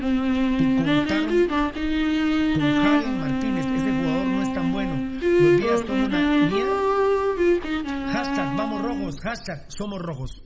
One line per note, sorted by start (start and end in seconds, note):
0.00 0.85 C4
0.85 1.05 D4
1.05 1.26 D#4
1.29 1.49 F4
1.49 1.71 D4
1.75 2.59 D#4
2.59 3.02 D4
3.02 5.20 C4
5.21 5.62 F4
5.62 5.83 A#3
5.88 6.10 C4
6.10 6.50 D4
6.50 7.37 G4
7.37 7.59 F4
7.63 7.84 D#4
7.84 9.14 C#4